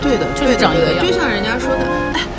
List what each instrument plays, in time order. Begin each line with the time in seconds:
0.00 tuba C#4, trombone G#4, horn C#5, trumpet F5
0.57 tuba C4
1.05 tuba A#3, trombone A#4, trumpet F#5
1.60 tuba C4, trombone D#4, horn C5, trumpet G#5
1.86 tuba D4, trombone F4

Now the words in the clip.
对的，就是长一个样。就像人家说的，哎，